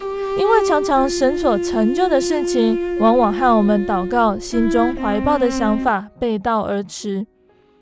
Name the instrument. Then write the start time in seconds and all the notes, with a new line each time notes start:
viola
0.00 G4
0.94 F4
4.52 E4
4.96 C4